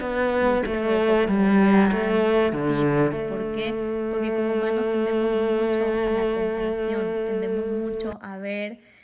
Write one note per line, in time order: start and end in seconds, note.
0.00 0.62 B3
0.66 1.28 A3
1.28 1.90 G3
1.91 2.52 A3
2.52 3.11 D3
3.11 8.11 A3